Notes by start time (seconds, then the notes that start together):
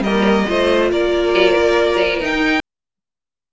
0.00 G3 A#3 A#4 D#5
0.47 A3 F4 C5
0.91 A#3 A#4 D5
2.20 D#4 G5